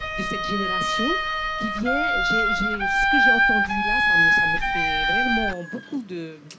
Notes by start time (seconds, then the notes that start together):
0.00 D#5
1.85 F5
2.79 G5
3.68 G#5
4.61 G5